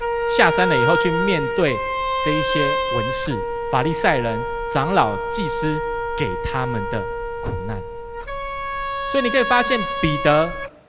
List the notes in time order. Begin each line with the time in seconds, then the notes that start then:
0.00 A#4
1.65 C5
3.30 A#4
8.26 C#5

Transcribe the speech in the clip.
下山了以后去面对这一些文士、法利赛人、长老、祭司给他们的苦难。所以你可以发现，彼得